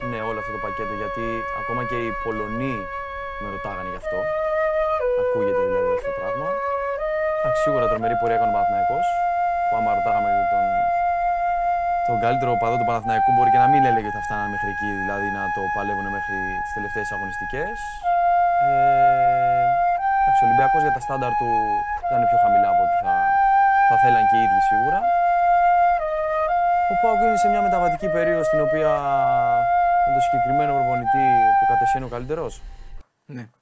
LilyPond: \new Staff \with { instrumentName = "flute" } { \time 4/4 \tempo 4 = 60 cis''1 | dis''4 b'4 cis''4 dis''4 | f''1~ | f''4 g''4 gis''2~ |
gis''2 f''2 | g''4 gis''4 f''4 g''4~ | g''4 f''4 dis''8 f''4. | dis''4 f''2 g''4 | }